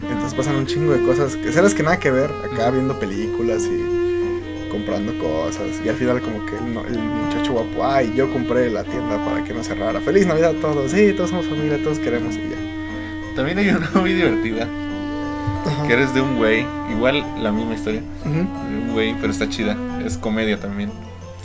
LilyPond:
\new Staff \with { instrumentName = "viola" } { \time 4/4 \tempo 4 = 95 d'8 dis'8 f'4 dis'4 gis'4~ | gis'4 f'2 dis'4~ | dis'2. d'4 | dis'2 d'4 dis'4~ |
dis'1~ | dis'2 e'4 d'4~ | d'1~ | d'4 cis'2 b4 | }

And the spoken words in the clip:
Entonces pasan un chingo de cosas, escenas que nada que ver, acá viendo películas y comprando cosas. Y al final como que el, no- el muchacho guapo, ay, yo compré la tienda para que no cerrara. Feliz Navidad a todos. Sí, todos somos familia, todos queremos y ya. También hay una muy divertida, que eres de un güey, igual la misma historia, de un güey, pero está chida, es comedia también.